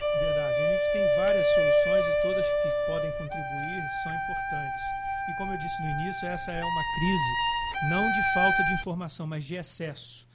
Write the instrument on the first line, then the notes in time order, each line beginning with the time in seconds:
violin
0.00 D5
3.29 G5
6.62 A#5
7.74 G5